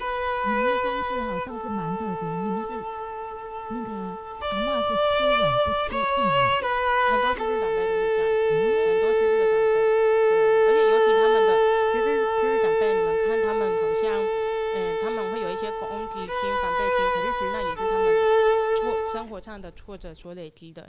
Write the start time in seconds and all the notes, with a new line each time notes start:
0.00 B4
1.48 A4
4.41 D5
5.92 C#5
6.62 B4
7.38 A4
16.28 B4
17.75 A4